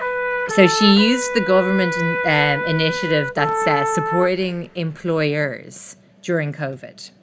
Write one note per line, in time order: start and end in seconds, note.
0.00 0.48 B4
0.49 0.97 A4
0.97 3.35 B4
3.36 4.31 A4